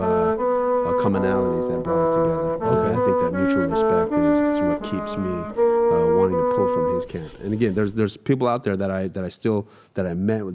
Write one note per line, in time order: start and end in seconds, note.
0.00 0.36 A3
0.36 1.10 B3
1.11 1.84 B2
1.84 2.58 E3
2.59 2.93 A3
2.93 3.30 B3
3.31 3.68 C#4
3.69 4.06 A3
4.09 4.79 D4
4.79 5.54 G#3
5.55 6.29 A#3
6.29 7.03 B3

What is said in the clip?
Uh, uh, commonalities that brought us together, and then Okay. I think that mutual respect is is what keeps me uh, wanting to pull from his camp. And again, there's there's people out there that I that I still that I met